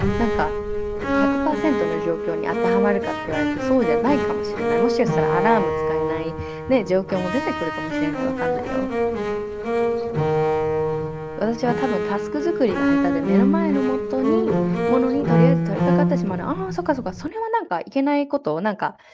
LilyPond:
\new Staff \with { instrumentName = "double bass" } { \time 4/4 \tempo 4 = 118 gis2 cis'4 gis4~ | gis4 ais4 dis'8 d'8 c'8 ais8 | gis4 ais4 dis2~ | dis2 dis'4. d'8 |
c'8 b8 c'8 ais8 gis4 ais4 | dis2. gis4~ | gis4 cis'4 g4 gis4 | a8 f8 ais4 e4 f4 | }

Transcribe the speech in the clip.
なんか、100%の状況に当てはまるかって言われるとそうじゃないかもしれない。もしかしたらアラーム使えない、ね、状況も出てくるかもしれない。わかんないよ。私は多分タスク作りが下手で目の前のもとに、ものにとりあえず取り掛かってしまうの。ああ、そっかそっか。それはなんかいけないことをなんか